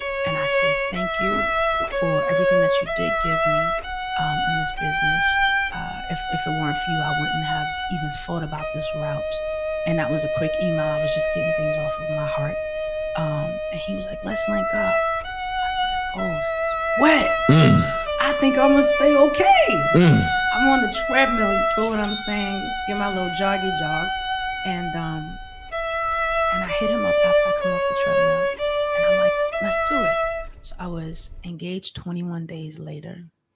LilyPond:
\new Staff \with { instrumentName = "violin" } { \time 4/4 \tempo 4 = 63 cis''4 e''4 cis''4 e''4 | fis''4 g''4 fis''2~ | fis''4 dis''2.~ | dis''2. e''4 |
fis''4 e''2 d''4~ | d''8 e''8 fis''4 e''4 fis''4~ | fis''2. e''4 | d''4 cis''4 d''4 e''4 | }